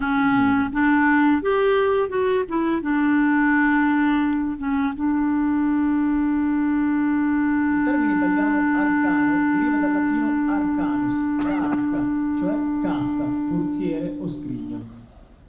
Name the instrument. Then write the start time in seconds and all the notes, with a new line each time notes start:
clarinet
0.00 C#4
0.72 D4
1.42 G4
2.09 F#4
2.48 E4
2.81 D4
4.58 C#4
4.94 D4